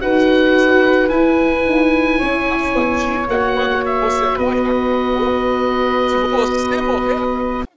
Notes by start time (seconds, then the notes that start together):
0.00 D#4 F#4 B4 F#5
1.08 E4 G#5
1.65 D#4
2.18 C#4 C#5
2.75 B3
3.27 A#3 F#4 F#5
3.85 E5
4.35 B3 B4 D#5